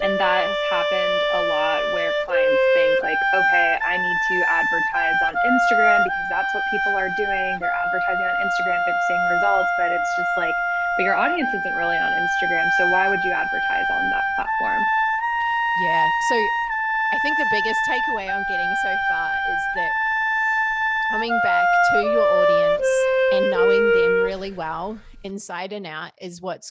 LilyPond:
\new Staff \with { instrumentName = "clarinet" } { \time 4/4 \tempo 4 = 79 d''2. c''4 | g''4 a''4. g''8 f''4 | g''2 f''2~ | f''2. g''4~ |
g''2. a''4 | ais''2 a''2 | g''2 a''2 | f''4 d''4 c''4 ais'4 | }